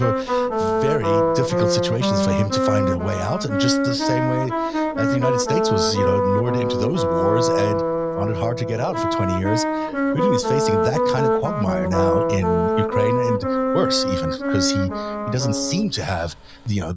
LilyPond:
\new Staff \with { instrumentName = "bassoon" } { \time 4/4 \tempo 4 = 121 c'8 b8 a4 e4 f4 | g4 c'4 gis4 cis'4 | dis'4 e'8 dis'8 cis'8 b8 a4 | b4 b,4 e2~ |
e2 e'4 dis'4 | cis'8 b8 a4 b8 a8 gis8 fis8 | e4 a4 b4 c'4~ | c'4 cis'4 gis4 cis4 | }